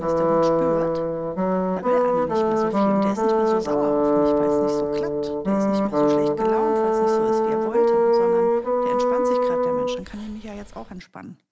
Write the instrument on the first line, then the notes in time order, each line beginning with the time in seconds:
bassoon
0.00 E3
1.35 F#3
1.81 B3
2.28 A3
2.71 G3
3.15 A3
3.64 D3
5.44 G3
5.90 D3
6.36 A3
7.71 A#3
8.63 B3